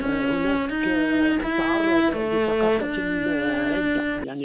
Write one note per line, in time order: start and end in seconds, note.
0.00 0.69 C#4
0.69 1.39 D#4
1.43 2.12 E4
2.12 2.80 A3
2.80 4.19 D4